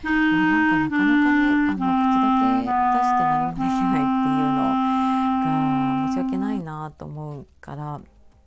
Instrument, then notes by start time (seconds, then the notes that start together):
clarinet
0.03 D#4
0.89 D4
1.77 C4
2.64 B3
3.57 C4